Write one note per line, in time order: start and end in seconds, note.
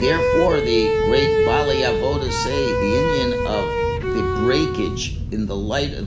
0.00 0.49 B4
0.49 2.25 A4
2.26 2.49 A#4
2.49 3.50 B4
3.50 4.00 A#4
4.02 5.03 F#4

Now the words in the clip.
therefore, the great Baalei Avoda say the Indian of the breakage in the light of